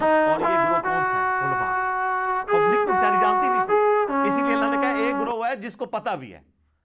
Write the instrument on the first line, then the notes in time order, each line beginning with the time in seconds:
trombone
0.00 D#4
0.43 E4
0.83 F#4
2.47 G#4
2.87 F#4
3.68 G#4
4.08 C#4